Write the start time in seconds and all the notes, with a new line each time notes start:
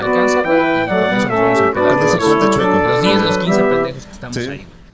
0.00 B3 F#4 D5
0.43 E3 E4 B4 G5
0.86 F#3 A3 D5 F#5
1.08 G3 B3
1.28 A3 C#4 A4 E5
1.53 G4
1.72 B3 D4 F#4 D5
1.96 G#4
2.18 A3 E4 A4 C#5
2.38 G3
2.58 F#3 D4 D5
2.83 D3
3.03 G3 B4
3.27 F#3
3.46 G3 B3 G4 E5
3.68 E3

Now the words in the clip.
alcanza, güey. Y con eso nos vamos a empedar. Con los, ponte chueco. Los 10, Sí. los 15 pendejos que estamos Sí. ahí, güey.